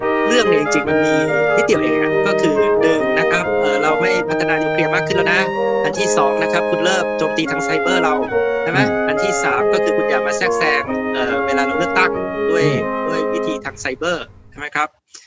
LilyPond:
<<
  \new Staff \with { instrumentName = "trumpet" } { \time 4/4 \tempo 4 = 141 dis''4. f''8 g''4 f''4 | dis''2 c''8 d''8 dis''4 | f''2 g''2 | ais''2 gis''2~ |
gis''4. f''4. fis''16 gis''16 fis''8~ | fis''4. f''4 dis''4.~ | dis''8 cis''4 dis''4 f''4.~ | f''8 dis''2.~ dis''8 | }
  \new Staff \with { instrumentName = "horn" } { \time 4/4 ais'4 c''8 d''8 dis''4 d''4 | ais'2 gis'4 g'4 | c''4 ais'2.~ | ais'8 c''8 cis''4 c''2~ |
c''4. gis'2 cis''8~ | cis''8 dis''4. cis''8 c''4.~ | c''8 ais'4 gis'2 ais'8~ | ais'4 gis'2. | }
  \new Staff \with { instrumentName = "trombone" } { \time 4/4 g'4 gis'4 ais'4. gis'8 | g'4 dis'2.~ | dis'4 d'4 dis'2~ | dis'4 ais4 dis'2~ |
dis'4. cis'4 dis'4 ais'8~ | ais'8 gis'2.~ gis'8~ | gis'8 f'4 dis'4 cis'4.~ | cis'2 c'2 | }
  \new Staff \with { instrumentName = "tuba" } { \time 4/4 dis'4 gis4 dis4 ais4 | dis4 g4 gis8 ais8 c'8 ais8 | gis4 ais4 dis2 | g2 gis2~ |
gis4. cis'4 c'4 ais8~ | ais8 c'4 cis'4 gis4.~ | gis8 ais4 c'4 cis'8 c'8 ais8 | gis8 fis8 gis2. | }
>>